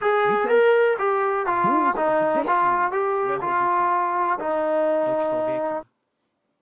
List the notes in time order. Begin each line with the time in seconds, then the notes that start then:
0.01 G#4
0.48 A#4
0.98 G4
1.46 F4
1.96 D#4
2.47 F4
2.91 G4
3.41 F4
4.39 D#4